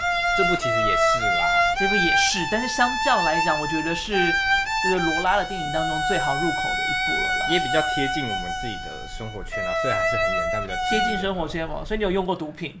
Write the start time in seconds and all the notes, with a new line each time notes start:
0.00 F5
0.61 E5
1.20 F5
1.75 G5
2.31 A5
4.11 G5
4.65 A5
4.96 G5
5.26 F#5
9.51 E5
10.68 F#5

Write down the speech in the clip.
这部其实也是啦，这部也是，但是相较来讲，我觉得是。就是罗拉的电影当中最好入口的一部了啦，也比较贴近我们自己的生活圈啊，虽然还是很远，但比较贴近生活圈嘛。所以你有用过毒品？